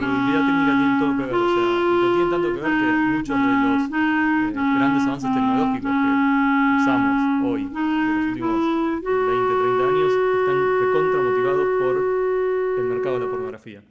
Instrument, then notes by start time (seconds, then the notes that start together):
clarinet
0.00 C#4
1.30 F4
2.60 D#4
3.25 C#4
3.89 D#4
4.52 C#4
5.20 C4
5.79 C#4
7.71 D#4
8.38 E4
9.01 F#4